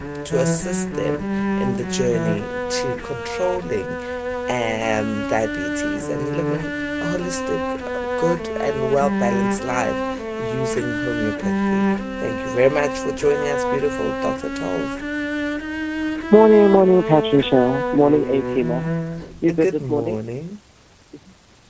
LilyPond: \new Staff \with { instrumentName = "cello" } { \time 4/4 \tempo 4 = 100 d8 e8 fis8 d8 g4 fis8 e8 | b4 ais4 b2 | cis'4 d'4 d4 d'4 | c'4 b4 a4 g4 |
c'4 a4 d'4 g4 | c'2 b4 c'4 | cis'4 d'4 dis'4 e'4 | a4 b4 b,4 e4 | }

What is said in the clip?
to assist them in the journey to controlling um, diabetes and living a holistic, good, and well balanced life using homeopathy. Thank you very much for joining us, beautiful Dr. Thols. Morning, morning, Patricia. Morning, Atima. You good, Good morning? morning.